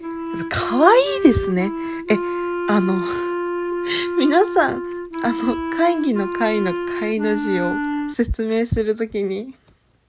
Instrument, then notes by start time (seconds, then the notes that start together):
clarinet
0.00 E4
0.54 F4
1.03 G4
1.55 E4
2.05 F4
5.10 E4
6.12 F4
7.16 D4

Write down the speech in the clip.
やっぱ可愛いですね。えあの皆さんあの会議の会の会の字を説明するときに